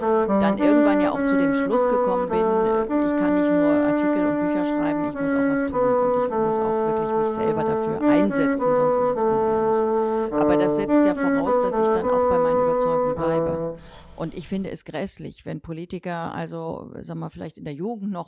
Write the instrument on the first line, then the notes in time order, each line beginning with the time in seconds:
bassoon
0.00 A3
0.27 G3
0.58 D4
1.12 C#4
1.70 B3
2.28 A3
2.88 D4
5.13 C#4
5.72 B3
6.29 A3
7.99 D4
8.28 C#4
8.58 B3
9.14 A3
10.30 D3
10.86 D4
11.14 C#4
11.44 B3
11.70 A3
12.01 B3
13.16 E3